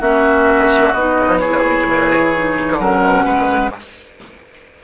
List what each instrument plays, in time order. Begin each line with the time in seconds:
0.00 bassoon A#3, clarinet C#4, oboe F#4, flute E5
0.92 bassoon B3, clarinet D#4, flute D#5
1.39 clarinet E4, oboe G#4, flute C#5
1.86 bassoon E3
2.34 clarinet D#4
2.78 bassoon F#3, clarinet C#4, oboe A#4, flute F#5
3.24 bassoon G#3, oboe B4